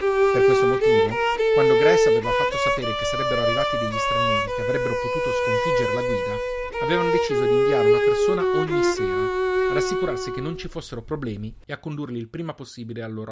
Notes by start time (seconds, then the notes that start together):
0.00 G4
0.80 A4
1.10 A#4
1.37 A4
2.23 B4
2.51 C#5
2.81 D5
3.90 C#5
4.46 B4
6.72 A#4
7.28 G#4
8.39 F#4
8.69 F4
8.96 F#4